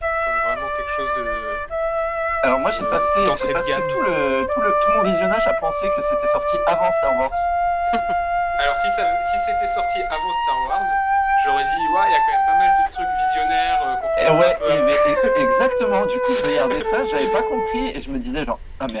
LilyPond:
\new Staff \with { instrumentName = "flute" } { \time 4/4 \tempo 4 = 107 e''4 d''2 e''4~ | e''4 d''4 c''2 | d''4 e''4 d''2 | e''4 f''2.~ |
f''2 ais''4 g''4~ | g''4 a''4 g''4 fis''4~ | fis''4 e''4 d''4 c''4 | b'2 a'2 | }